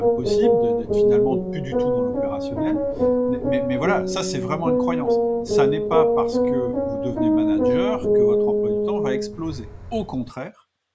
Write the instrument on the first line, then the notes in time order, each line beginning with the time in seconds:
tuba
0.00 A#3
0.25 G#3
0.42 A#3
0.88 G#3
1.29 F#3
1.72 B3
2.13 C#4
2.56 D#4
2.73 C#4
2.98 B3
3.43 C#4
3.83 F#3
4.64 B3
5.04 A#3
5.49 G#3
5.91 A#3
6.32 B3
6.73 C#4
7.16 D#4
7.58 B3
8.02 G#3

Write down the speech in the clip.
même possible d'être finalement plus du tout dans l'opérationnel. Mais, mais, voilà, ça c'est vraiment une croyance. Ça n'est pas parce que vous devenez manager que votre emploi du temps va exploser. Au contraire,